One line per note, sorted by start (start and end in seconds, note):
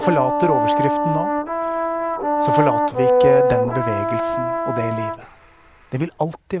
0.00 1.45 D4
1.45 2.20 E4
2.21 2.93 D4
2.93 3.67 B3
3.70 5.19 E4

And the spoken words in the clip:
forlater overskriften nå, så forlater vi ikke den bevegelsen og det livet. Det vil alltid